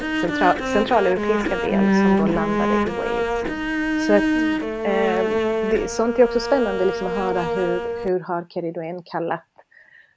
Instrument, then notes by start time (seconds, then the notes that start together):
cello
0.00 D#4
0.28 D4
0.59 C4
0.89 A#3
1.16 G#3
1.46 A#3
1.69 G3
2.34 G#3
2.87 A#3
3.48 D#4
4.60 A3
5.77 A#3